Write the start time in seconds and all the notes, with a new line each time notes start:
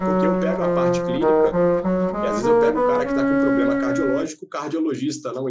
0.00 F#3
0.59 F3
1.20 D#3
1.52 F3
1.83 F#3
2.12 G#3
2.42 A#3
2.74 B3
3.03 C#4